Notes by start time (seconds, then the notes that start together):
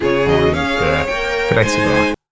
0.00 C#3 F4 G#4 C#5
0.28 F#4 D#5
0.52 C#4 G#4 C#5 F5
0.80 C4
1.06 A#3 A#4 G5
1.59 G#3 D#4 C5 G#5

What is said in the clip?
und äh, vielleicht sogar